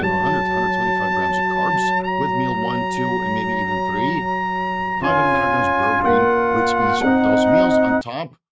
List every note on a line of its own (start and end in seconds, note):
0.00 5.01 F#3
0.00 5.01 F#4
0.00 7.00 C#5
0.00 2.02 A5
2.03 5.02 A#5
5.01 6.01 C#4
5.01 7.01 F4
5.01 6.02 G#5
6.04 7.02 A#3
6.04 8.01 F#5
7.02 8.01 C4
7.02 8.01 D#4
7.02 8.01 D#5